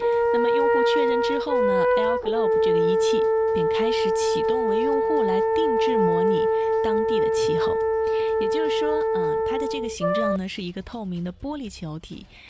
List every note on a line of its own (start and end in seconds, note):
0.00 1.47 A#4
1.47 2.22 B4
2.23 10.00 A4
10.00 10.36 D5